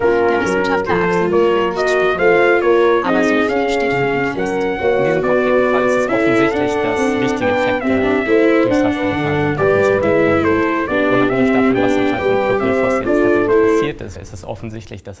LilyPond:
<<
  \new Staff \with { instrumentName = "trumpet" } { \time 4/4 \tempo 4 = 138 ais'2 c''4 cis''4 | dis''4 f''4 cis''4 dis''4 | f''2 fis''2 | d''2 e''4 fis''4~ |
fis''4 g''4 e''2 | fis''2 d''4 e''4 | c''4 d''4 e''4 g''4~ | g''4 e''4 d''4 c''4 | }
  \new Staff \with { instrumentName = "horn" } { \time 4/4 f'4 ais'4 a'4 ais'4~ | ais'4 c''4 ais'4 gis'4~ | gis'2 ais'4 cis''4 | b'2 a'2~ |
a'4 b'4 g'4 c''4~ | c''8 b'8 a'4 b'2 | a'4 g'2. | b'4 c''4 a'2 | }
  \new Staff \with { instrumentName = "viola" } { \time 4/4 cis'2 f'2 | fis'4 f'2 dis'4 | cis'2. fis'4~ | fis'2 e'4 d'4~ |
d'2 c'8 d'8 e'4 | d'2 g'4 e'4~ | e'4 d'4 c'4 d'4 | g'2 f'4 e'4 | }
  \new Staff \with { instrumentName = "tuba" } { \time 4/4 ais4 fis4 f4 ais4~ | ais4 a4 ais4 c'4 | cis'4 cis4 fis4 ais4 | b2 cis'4 d'4 |
c'4 b4 c'4 a4 | d'4 d4 g4 gis4 | a4 b4 c'4 b4 | g4 c'4 d'4 a4 | }
>>